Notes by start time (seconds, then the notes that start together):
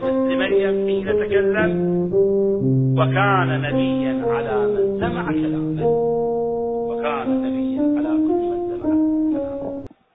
0.01 C4
0.49 G3
1.06 G#3
1.30 G3
1.58 F3
2.11 G3
2.60 C3
3.70 C4
4.22 A#3
4.48 G#3
4.74 G3
5.01 F3
5.25 D#3
5.81 A#3
7.25 C4
7.76 D4
8.03 D#4
8.28 F4
8.83 D#4
9.31 C#4